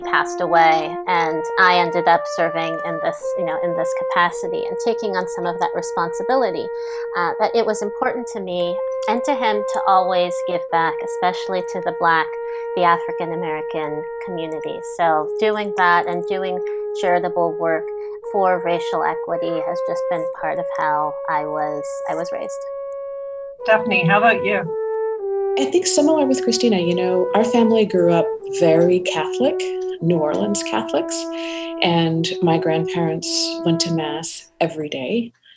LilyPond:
\new Staff \with { instrumentName = "horn" } { \time 4/4 \tempo 4 = 56 f'4 ais'4 d''4 c''4 | ais'1 | c''2 ais'2~ | ais'2 gis'2~ |
gis'4 ais'4 c''4 cis''4~ | cis''2 b'4 a'8 g'8 | fis'4 b'4 a'8 g'8 fis'4 | e'2 fis'4 e'4 | }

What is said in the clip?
passed away and i ended up serving in this you know in this capacity and taking on some of that responsibility uh, but it was important to me and to him to always give back especially to the black the african american community. So doing that and doing charitable work for racial equity has just been part of how i was i was raised. Stephanie how about you I think similar with Christina, you know, our family grew up very Catholic, New Orleans Catholics, and my grandparents went to Mass every day.